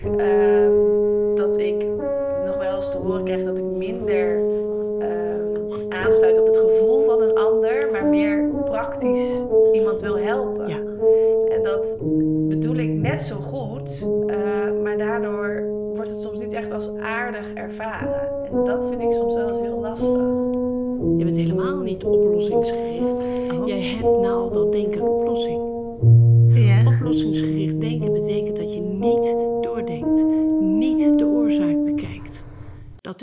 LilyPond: \new Staff \with { instrumentName = "tuba" } { \time 4/4 \tempo 4 = 60 gis2 cis'4 fis4 | gis2 a2 | d'8 cis'8 b8 a8 gis4 a4 | dis4 cis4 gis2~ |
gis2 cis'8 b8 ais4 | b4 e8 fis8 gis8 ais8 b4 | ais8 gis8 ais4 ais,4 dis4 | gis4 ais4 dis'4 d'4 | }